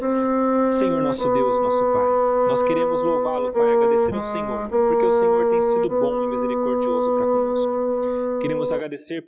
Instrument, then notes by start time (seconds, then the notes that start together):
bassoon
0.00 C4
1.17 B3
3.53 A#3
4.10 G#3
4.70 A#3
5.87 B3